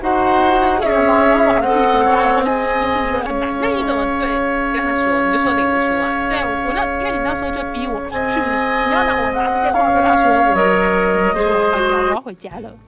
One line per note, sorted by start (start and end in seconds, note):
0.00 0.83 D#4
0.00 0.81 F#4
0.00 0.80 C5
0.00 0.81 F#5
0.80 1.61 C#4
0.80 1.63 G#4
0.80 1.61 C#5
0.80 1.61 E5
1.61 3.23 C4
1.61 2.43 A4
1.61 2.04 D#5
1.61 2.42 F#5
2.04 2.44 C#5
2.43 10.54 G#4
2.43 3.24 D#5
2.43 3.23 G#5
3.23 8.10 C#4
3.23 8.11 C#5
3.23 8.09 F5
8.10 9.73 C4
8.10 9.73 D#5
8.10 9.31 G#5
9.33 9.73 F#5
9.73 10.54 C#4
9.73 11.34 C#5
9.73 10.54 F5
10.54 11.35 F#3
10.54 11.35 A#4
10.54 12.16 D#5
11.34 12.16 G#3
11.34 11.74 G#4
11.34 12.15 C5
11.74 12.15 F#4